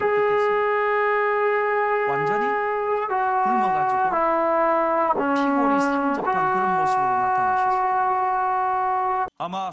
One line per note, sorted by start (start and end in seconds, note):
0.00 3.09 G#4
3.09 4.11 F#4
4.11 5.15 E4
5.18 6.21 C#4
6.25 9.28 F#4